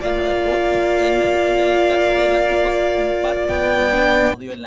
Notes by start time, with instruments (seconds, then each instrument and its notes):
0.00 cello A#3, viola F4, violin D5 F5
3.47 cello B3, violin G5
3.91 viola D4